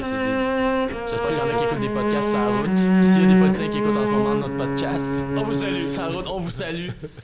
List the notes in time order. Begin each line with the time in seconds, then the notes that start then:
0.00 C4
0.91 A#3
1.76 G#3
2.66 F#3
3.57 G#3
4.41 C#3